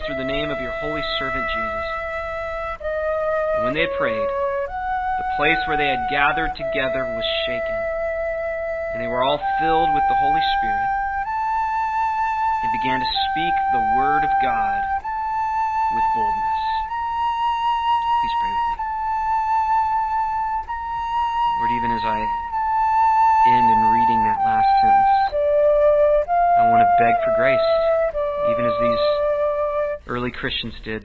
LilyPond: \new Staff \with { instrumentName = "flute" } { \time 4/4 \tempo 4 = 64 e''2. dis''4 | cis''4 fis''2 e''4~ | e''2 g''2 | a''2 g''2 |
a''2 ais''2 | a''2 ais''2 | a''2 g''4 d''4 | f''4 e''4 d''2 | }